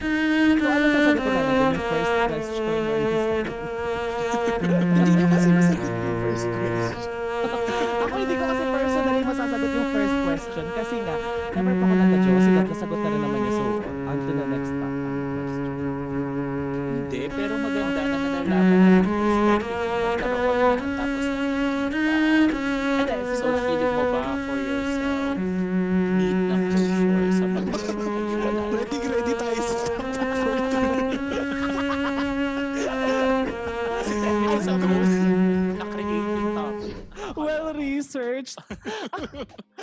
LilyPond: \new Staff \with { instrumentName = "cello" } { \time 4/4 \tempo 4 = 52 dis'8 d'8 c'8 ais8 a4 ais4 | f4 ais,4 ais4 c'4 | cis'4 ais4 fis4 gis4 | cis2. cis'4 |
fis8 gis8 ais8 b8 cis'4 dis'8 cis'8 | b4 cis'4 fis2 | gis4 ais4 c'4 cis'4~ | cis'8 c'8 ais8 gis8 fis4 gis4 | }